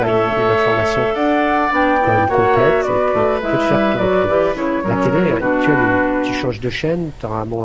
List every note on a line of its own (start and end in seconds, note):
0.00 1.14 A3
0.00 1.70 A4
0.00 1.15 E5
0.06 1.14 C#5
1.14 1.71 D4
1.14 2.27 D5
1.14 1.72 F#5
1.70 2.28 B3
1.70 1.98 D4
1.70 2.29 G5
2.01 2.27 E4
2.27 2.85 A#3
2.27 3.40 F#4
2.27 2.84 C#5
2.27 2.56 F#5
2.56 2.82 E5
2.82 3.13 B3
2.82 4.83 B4
2.82 3.39 D5
3.13 3.41 A3
3.41 3.68 G#3
3.41 3.98 E4
3.41 3.97 E5
3.68 3.96 G3
3.97 4.26 F#3
3.97 4.26 F#4
3.97 4.54 D5
4.28 4.54 E3
4.28 4.54 G4
4.54 4.83 C#3
4.54 4.82 E4
4.54 5.39 C#5
4.83 5.38 F#3
4.83 5.11 C#4
4.83 5.40 A#4
5.11 5.25 F#4
5.27 5.41 E4
5.38 6.51 B2
5.38 6.54 D4
5.38 6.53 F#4
5.38 6.53 B4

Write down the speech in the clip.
as une, information quand même complète et puis tu peux te faire ton opinion. La télé, euh, tu allumes, tu changes de chaîne, tu auras bon,